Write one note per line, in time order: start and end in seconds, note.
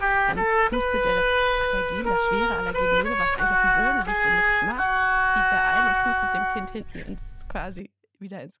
0.00 0.34 G4
0.36 0.70 A4
0.72 2.04 B4
2.04 2.72 A#4
2.74 3.04 B4
3.04 3.37 C#5
3.37 4.05 F#4
4.06 4.73 G#4
4.77 6.79 F#4